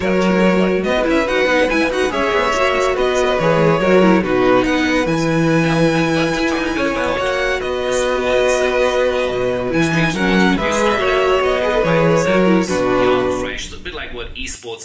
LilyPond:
<<
  \new Staff \with { instrumentName = "violin" } { \time 4/4 \tempo 4 = 142 cis''2 dis''8 e''8 fis''4 | gis''8 fis''8 e''2 dis''4 | cis''2 b'4 fis''4 | gis''1~ |
gis''4 fis''4 dis''2~ | dis''2. gis''4 | fis''4 e''2 dis''4 | cis''2 b'2 | }
  \new Staff \with { instrumentName = "violin" } { \time 4/4 ais'2 b'2~ | b'4 cis''2 b'4~ | b'4 ais'4 fis'4 b'4~ | b'1 |
cis''2 b'2~ | b'1 | ais'4 b'4 cis''4. b'8~ | b'4 ais'4 fis'2 | }
  \new Staff \with { instrumentName = "viola" } { \time 4/4 fis'2~ fis'8 e'8 fis'8 dis'8 | e'8 fis'8 gis'4 fis'2 | gis'4 fis'8 e'8 dis'2 | e'1~ |
e'4 fis'2.~ | fis'2. e'8 dis'8 | cis'4 gis'4 fis'4. gis'16 a'16 | gis'4 fis'8 e'8 d'2 | }
  \new Staff \with { instrumentName = "cello" } { \time 4/4 fis2 b8 cis'8 dis'8 b8 | e'8 dis'8 cis'8 b8 ais4 b4 | e4 fis4 b,4 b4 | e2. e'8 dis'8 |
cis'8 b8 ais4 b2~ | b2 b,4 e4 | fis4 gis4 ais4 b4 | e4 fis4 b,2 | }
>>